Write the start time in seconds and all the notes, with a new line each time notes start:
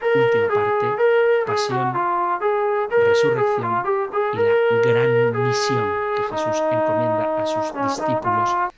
0.01 A#4
0.49 G#4
0.98 A#4
1.46 G#4
1.70 F#4
1.94 F4
2.40 G#4
2.90 A#4
3.37 G#4
3.62 F4
3.84 G4
4.13 G#4
4.36 A#4
5.33 G#4
6.30 D#4
7.74 C#4
7.98 D#4
8.24 F4